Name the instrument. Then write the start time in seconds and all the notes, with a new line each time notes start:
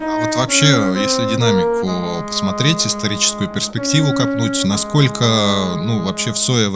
bassoon
0.00 D#4
0.47 C#4
0.94 C4
1.39 A#3
1.85 G#3
3.75 C#4
4.68 G#3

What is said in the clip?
А вот вообще, если динамику посмотреть, историческую перспективу копнуть, насколько, ну, вообще в соя в